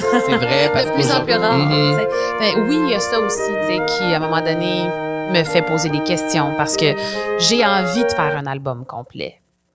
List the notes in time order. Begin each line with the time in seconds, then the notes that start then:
0.00 A3 F4 C5 F5
0.22 C4
0.39 A#3 D4 A#4
0.81 D#3 D#4 G5
1.05 D4
1.24 F3 C4 A4 F5
1.69 A3 F4 C5
2.10 A#3 D5
2.31 A#4
2.51 F3 C5
2.72 A4
2.93 A#3 A#4 D5
3.14 G#3
3.36 G3 D#4 D#5
3.58 D#3
3.77 A#3 F5
3.99 D4
4.19 D#3 D#4 G5
5.44 A#3 D4 F5
5.85 D#4 G5
6.71 G3 D#5
7.11 G#3 G#4 C5
7.54 C#4 C#5 F5
7.95 A#3 A#4 G5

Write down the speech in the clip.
c'est vrai parce de plus en plus rares. Mhm. Ben, oui, il y a ça aussi, qui, à un moment donné, me fait poser des questions parce que j'ai envie de faire un album complet.